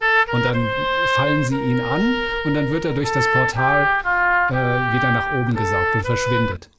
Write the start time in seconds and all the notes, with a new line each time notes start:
0.00 A4
0.27 A#4
0.53 C5
1.51 A#4
3.03 A4
3.55 G4
4.03 F4
4.51 G4
5.54 A4
6.04 B4